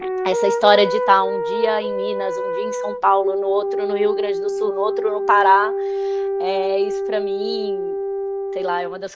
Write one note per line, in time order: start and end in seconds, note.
0.00 0.30 F#4
0.30 0.60 A#4
0.60 1.20 B4
1.20 1.81 A#4
1.81 3.02 B4
3.03 9.09 G4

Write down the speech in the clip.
essa história de estar um dia em Minas, um dia em São Paulo, no outro no Rio Grande do Sul, no outro no Pará, é, isso para mim, sei lá, é uma das